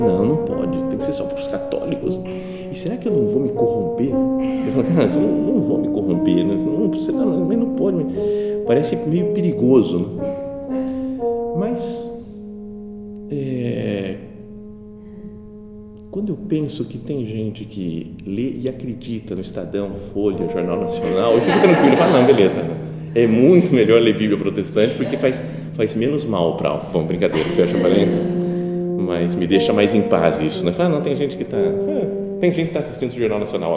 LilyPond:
\new Staff \with { instrumentName = "tuba" } { \time 4/4 \tempo 4 = 59 ais8 c'8 cis'4 fis4 gis8 ais8 | c'4 d'4 dis'4 c'4 | gis8 ais8 gis4 cis'8 c'8 ais4 | gis1~ |
gis1 | ais2 dis2~ | dis2. f4~ | f4 ais4 fis4 g4 | }